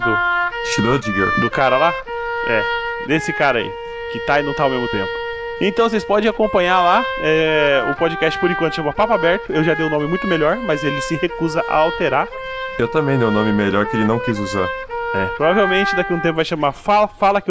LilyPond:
\new Staff \with { instrumentName = "oboe" } { \time 4/4 \tempo 4 = 117 f'4 ais'4 d''4 c''4 | ais'2 gis'4 ais'4~ | ais'1~ | ais'8 c''2 ais'8 f'8 g'8~ |
g'4. ais'4 gis'4 cis''8~ | cis''8 c''4. ais'2 | c''4 ais'2 a'8 b'8 | c''4 ais'4 g'2 | }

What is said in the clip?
do, Schrödinger. do cara lá? É, desse cara aí. Que tá e não tá ao mesmo tempo. Então vocês podem acompanhar lá. é, o podcast por enquanto chama Papo Aberto. Eu já dei um nome muito melhor, mas ele se recusa a alterar. Eu também dei um nome melhor que ele não quis usar. É, provavelmente daqui a um tempo vai chamar Fala, Fala que